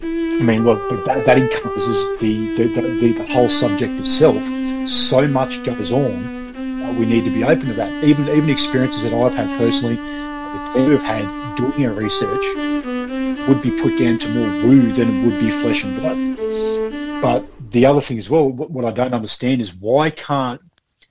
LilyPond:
\new Staff \with { instrumentName = "viola" } { \time 4/4 \tempo 4 = 110 e'4 g'4 a'4 g'4 | e'2 d'4 c'4~ | c'4 b2. | c'2 d'2~ |
d'4 cis'4 d'2~ | d'2 g'4 d'8 b8 | c'8 d'8 e'4 d'4 c'4 | d'4 c'4 a4 d'4 | }